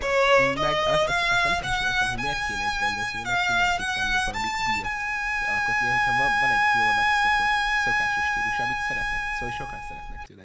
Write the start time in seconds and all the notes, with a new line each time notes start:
0.01 C#5
0.56 D#5
1.07 F5
1.63 F#5
2.17 G#5
3.24 F5
3.78 F#5
4.33 A5
4.84 G#5